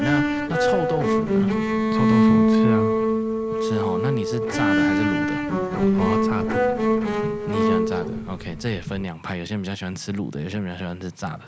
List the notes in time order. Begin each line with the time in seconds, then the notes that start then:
0.00 D4
0.50 B3
1.02 A3
1.27 G3
1.49 A3
4.52 D4
5.49 F#3
5.77 G3
5.99 A3
6.52 B3
6.77 A3
7.03 G#3
7.53 A3